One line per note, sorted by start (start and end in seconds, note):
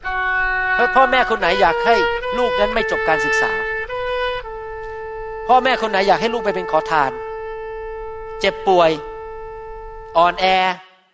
0.03 1.40 F#4
1.40 1.66 B4
1.66 2.21 A#4
2.21 2.76 B4
2.76 3.87 A4
3.88 4.43 B4
4.43 10.54 A4